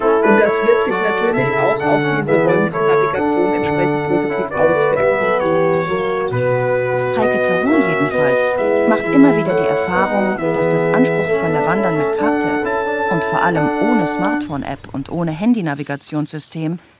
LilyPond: <<
  \new Staff \with { instrumentName = "trumpet" } { \time 4/4 \tempo 4 = 133 a'8 b'8 cis''4 d''4 e''4 | fis''4 e''8 d''8 cis''4 fis''4~ | fis''2 d''4 e''4 | cis''2 b'2 |
dis''4 e''4 dis''4 e''4~ | e''4 fis''2 e''4~ | e''2. fis''4 | a''2 fis''2 | }
  \new Staff \with { instrumentName = "horn" } { \time 4/4 e'4 a'2.~ | a'4 gis'4 a'2~ | a'2 b'4. a'8 | g'4 fis'2.~ |
fis'2. e'4 | gis'4 cis''4 b'8 fis'8 gis'4~ | gis'4 a'2.~ | a'1 | }
  \new Staff \with { instrumentName = "trombone" } { \time 4/4 cis'8 d'8 e'4 fis'4 e'4 | d'8 cis'8 b4 e'4 d'4~ | d'4. e'8 fis'4 b4~ | b4 ais4 b2~ |
b4 cis'4 b2 | e'2 dis'4 b4~ | b4 cis'8 d'8 e'8 cis'8 d'4 | e'8 d'8 e'4 d'2 | }
  \new Staff \with { instrumentName = "tuba" } { \time 4/4 a2 fis4 cis4 | d4 e4 a4 d'4 | d4 d'8 cis'8 b8 a8 g8 fis8 | e4 fis4 b,2 |
b4 ais4 b4 gis4 | e4 a4 b4 e4~ | e4 a8 b8 cis'8 a8 d'4 | cis'2 d'2 | }
>>